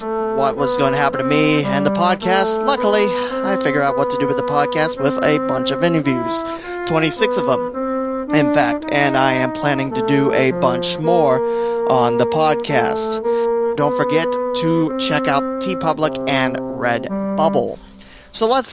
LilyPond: \new Staff \with { instrumentName = "bassoon" } { \time 4/4 \tempo 4 = 109 a4 b4 c'4 g4 | a4 b4 c'4 b4~ | b4 c'2 e'4 | f'4 b4 c'4 d'4 |
dis'2 a4 f4 | ais2. a4 | ais4 b2 c'4~ | c'4 c2 g4 | }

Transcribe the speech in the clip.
what was going to happen to me and the podcast. Luckily, I figured out what to do with the podcast with a bunch of interviews. 26 of them, in fact, and I am planning to do a bunch more on the podcast. Don't forget to check out T TeePublic and Redbubble. So let's